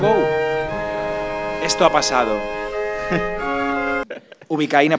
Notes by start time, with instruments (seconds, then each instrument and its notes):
0.00 double bass D#3, trombone D#4, viola A#4, trumpet G5
0.68 double bass G#3, viola C5, trumpet G#5
2.71 trombone G#4, trumpet D#5
3.39 double bass C#4, viola C#5, trumpet F5
3.74 viola C5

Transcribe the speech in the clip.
Go. Esto ha pasado. Ubicaína